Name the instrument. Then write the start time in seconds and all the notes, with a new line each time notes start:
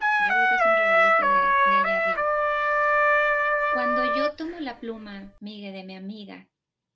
trumpet
0.00 G#5
0.29 F#5
0.60 E5
1.22 C#5
1.84 E5
2.16 D5